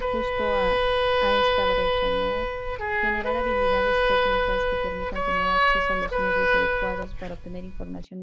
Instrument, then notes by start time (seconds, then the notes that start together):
oboe
0.00 B4
2.79 G#4
3.24 B4
5.14 C#5
6.11 B4